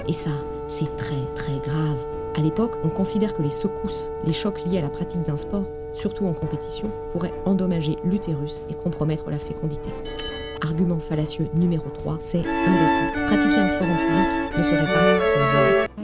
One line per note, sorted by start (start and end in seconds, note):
0.00 12.42 D3
0.00 12.41 D4
0.00 14.85 A4
0.00 12.43 F#5
12.43 13.13 C#4
12.43 13.12 E4
12.43 13.14 A5
13.13 13.80 D4
13.13 13.82 D4
13.13 13.81 F#5
13.80 14.51 C#4
13.80 14.49 E4
13.80 14.50 A5
14.52 14.85 D4
14.52 14.86 D4
14.52 15.19 F#5
14.85 15.19 F#3
14.85 15.54 A4
14.85 15.18 D5
15.18 15.86 A3
15.18 15.86 C#5
15.18 15.86 E5
15.54 15.86 G4